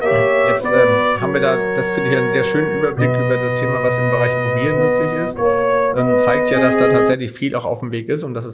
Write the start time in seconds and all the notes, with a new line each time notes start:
0.00 A#3 G4 C#5 E5
0.59 B3 F#4 B4 D5
1.17 F#3 A#4 C#5
2.96 B2 B4 D#5
4.76 B3
5.35 A#3 C#5
5.94 B3 B4 D#5
6.53 C4 G#4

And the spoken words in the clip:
Jetzt ähm, haben wir da, das finde ich einen sehr schönen Überblick über das Thema, was im Bereich Immobilien möglich ist. Ähm, zeigt ja, dass da tatsächlich viel auch auf dem Weg ist und dass es